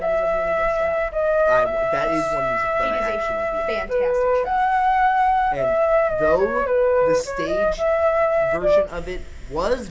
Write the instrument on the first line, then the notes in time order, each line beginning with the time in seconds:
flute
0.00 E5
1.12 D#5
1.65 E5
3.88 B4
4.44 F#5
5.56 E5
6.09 D#5
6.38 C#5
6.66 B4
7.25 C#5
7.46 D#5
7.77 E5
8.61 D5